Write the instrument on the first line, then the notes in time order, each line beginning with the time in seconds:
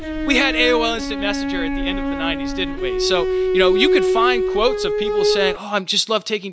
viola
0.00 D#4
0.96 C#4
2.77 F#4
4.63 G#4